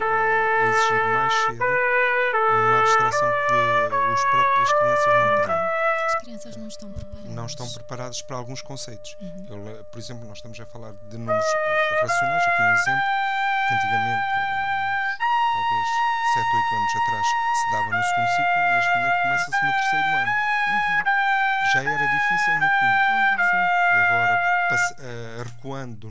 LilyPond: \new Staff \with { instrumentName = "trumpet" } { \time 4/4 \tempo 4 = 77 a'2 b'4 a'4 | d''4 cis''4 d''4 e''4 | d''1~ | d''2~ d''8 dis''4 f''8~ |
f''8 g''2. ais''8~ | ais''2. f''4~ | f''4 g''4 gis''4 g''4 | gis''4 g''4 f''2 | }